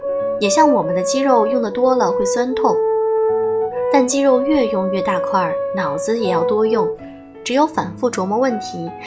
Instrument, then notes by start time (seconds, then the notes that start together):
horn
0.00 C#5
0.42 D5
0.82 C#5
1.66 B4
2.48 A4
3.71 B4
4.09 C#5
6.17 B4
6.58 A4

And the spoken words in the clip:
也像我们的肌肉用的多了会酸痛，但肌肉越用越大块，脑子也要多用。只有反复琢磨问题，